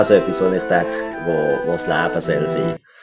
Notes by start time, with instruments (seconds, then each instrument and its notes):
0.00 cello C4, horn E4 G4, clarinet E5
0.29 cello B3
0.54 cello A3, horn C5, clarinet F#5
0.85 clarinet G5
0.99 clarinet A5
1.12 cello B3, horn B4, clarinet G5
1.66 horn D#4, clarinet F#5
1.95 horn A4
2.21 cello E3, horn B3 G4, clarinet E5